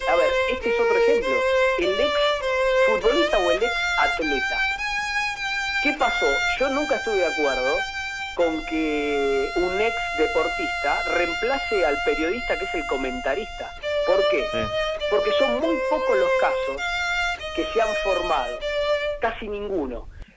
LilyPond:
\new Staff \with { instrumentName = "violin" } { \time 4/4 \tempo 4 = 100 c''4 ais'4 c''4 d''4 | c''4 d''8 dis''8 f''4 g''4 | gis''4 g''4 f''4 g''4~ | g''2 f''2~ |
f''1~ | f''2. d''4 | dis''4 d''4 c''2 | f''4 dis''2 d''4 | }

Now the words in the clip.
A ver, este es otro ejemplo. El ex futbolista o el ex atleta ¿Qué pasó? Yo nunca estuve de acuerdo con que un ex deportista reemplace al periodista que es el comentarista. ¿Por qué? Porque son muy pocos los casos que se han formado, casi ninguno.